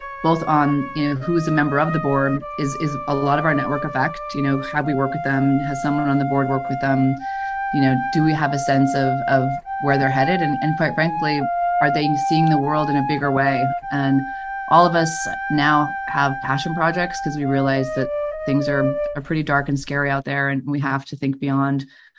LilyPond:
\new Staff \with { instrumentName = "flute" } { \time 4/4 \tempo 4 = 100 cis''2 dis''2 | d''1 | f''1 | g''2 f''2 |
g''2 gis''4 f''4 | g''4 gis''4 f''4 g''4~ | g''1~ | g''4 f''8 dis''8 d''8 dis''8 d''4 | }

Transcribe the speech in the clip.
both on you know who's a member of the board is is a lot of our network effect you know how we work with them has someone on the board work with them you know do we have a sense of of where they're headed. And, and quite frankly are they seeing the world in a bigger way? And all of us now have passion projects because we realize that things are are pretty dark and scary out there and we have to think beyond